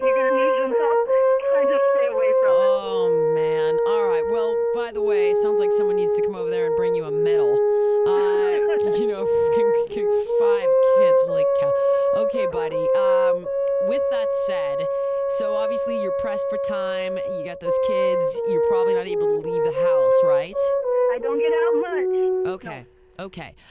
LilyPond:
\new Staff \with { instrumentName = "horn" } { \time 4/4 \tempo 4 = 85 c''4 ais'8 c''8 cis''4 c''4 | ais'2. gis'4~ | gis'4 ais'4 gis'2~ | gis'4 ais'4 gis'8 ais'8 c''4 |
cis''4. c''16 ais'16 c''4 cis''4~ | cis''1~ | cis''4 c''4 ais'4 gis'8 ais'8 | c''4 cis''8 b'8 ais'4 fis'4 | }